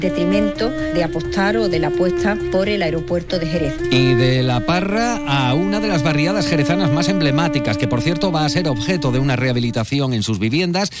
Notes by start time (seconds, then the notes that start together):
0.01 D4
0.55 D#4
1.07 F4
3.29 D#4
3.78 F4
4.37 D#4
4.87 D4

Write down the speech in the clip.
detrimento de apostar o de la apuesta por el aeropuerto de Jerez. Y de la a una de las barriadas jerezanas más emblemáticas, que por cierto va a ser objeto de una rehabilitación en sus viviendas.